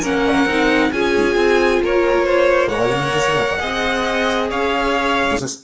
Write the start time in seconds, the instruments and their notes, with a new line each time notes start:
0.00 cello A#3, viola C#4, violin A#4 F#5
0.45 cello C4, viola D#4
0.92 cello C#4, viola F4, violin G#4 G#5
1.35 cello C4
1.83 cello A#3, violin A#4 C#5
2.25 violin C5
2.68 viola A#4, violin C#5 F#5
3.59 cello C4, viola G#4, violin D#5
4.50 cello C#4, violin C#5 F5